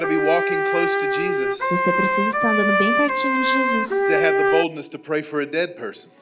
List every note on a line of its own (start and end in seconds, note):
0.02 1.58 G4
1.59 2.32 C5
2.32 3.08 D5
3.08 3.86 C5
3.90 4.64 G4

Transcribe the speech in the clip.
to be walking close to Jesus você precisa estar andando bem pertinho de Jesus to have the boldness to pray for a dead person.